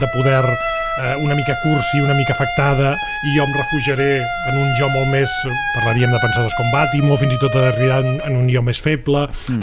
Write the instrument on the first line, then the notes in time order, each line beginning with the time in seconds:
violin
0.00 E5
1.03 F5
2.91 G#5
3.96 F5
5.21 F#5
5.48 G#5
5.98 F#5
6.49 F5
6.98 D#5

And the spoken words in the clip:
de poder eh, una mica cursi, una mica afectada, i jo em refugiaré en un jo molt més, parlaríem de pensadors com Bàtimo, fins i tot de Derrida en, en un jo més feble, mm.